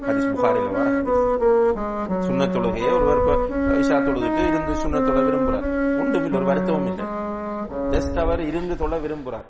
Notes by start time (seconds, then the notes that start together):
0.00 C#4
0.34 B3
0.70 C#4
1.04 B3
1.39 A#3
1.74 G#3
2.07 F#3
2.78 B3
3.48 C#4
4.19 D#4
4.91 C4
5.58 C#4
6.30 F#3
6.96 G#3
7.69 C#3